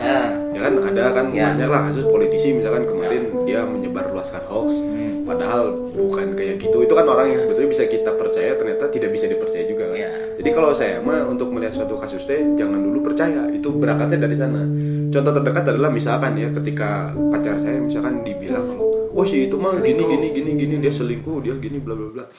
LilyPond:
\new Staff \with { instrumentName = "tuba" } { \time 4/4 \tempo 4 = 91 d'4 g4 d4 a4~ | a4 b4 cis'4 d'4 | b4 g4 a2~ | a2.~ a8. ais16~ |
ais8. b4 cis'4 d'4~ d'16~ | d'8. d2.~ d16~ | d2 d'4. cis'8 | b8 a8 g4 a4 d4 | }